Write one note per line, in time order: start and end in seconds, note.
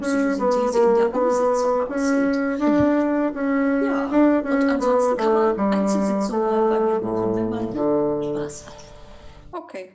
0.00 0.37 C#4
0.38 0.72 B3
0.72 1.09 A#3
1.11 1.86 B3
1.89 2.59 C#4
2.59 3.33 D4
3.34 4.08 C#4
4.10 4.43 D4
4.43 4.78 C#4
4.78 5.15 B3
5.16 5.54 A3
5.56 6.30 G3
6.30 7.00 A3
7.00 7.74 A2
7.74 8.48 D3